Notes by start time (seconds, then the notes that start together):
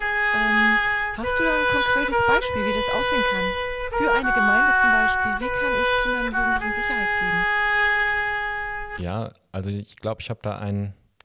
0.00 G#4
1.23 B4
2.11 A#4
2.40 B4
3.91 A#4
4.22 F#4
5.41 B4
6.32 F#4
6.59 G#4